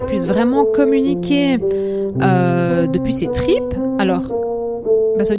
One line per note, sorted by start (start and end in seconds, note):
0.00 0.26 C4
0.26 0.53 B3
0.53 1.05 A3
1.05 1.58 F3
1.60 2.14 G3
2.14 2.68 C3
2.68 3.21 C4
3.24 3.75 B3
3.75 4.28 C4
4.29 4.82 A#3
4.84 5.36 A3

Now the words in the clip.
puisse vraiment communiquer euh, depuis ses tripes, alors bah, ça veut